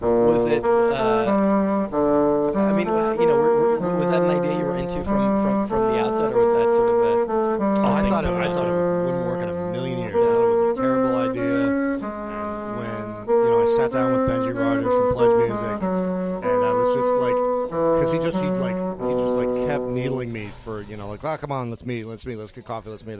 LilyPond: \new Staff \with { instrumentName = "bassoon" } { \time 4/4 \tempo 4 = 95 ais,4 ais8 a8 g4 d4 | g8 a8 ais4 f2 | g4 a4 ais4. a8 | g4 f2. |
ais4 c'4 cis'4 gis4~ | gis4 ais4 c'4 cis'8 b8 | ais8 gis8 fis4 b2 | e4 fis4 b,2 | }